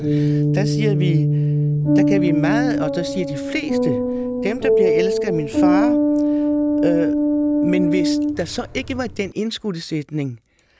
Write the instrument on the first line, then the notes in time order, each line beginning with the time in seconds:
tuba
0.00 D3
1.85 D4
2.76 C#4
3.68 B3
4.60 A3
5.53 D4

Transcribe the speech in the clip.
Der siger vi, der kan vi meget, og der siger de fleste, dem der bliver elsket af min far, øh, men hvis der så ikke var den indskudte sætning,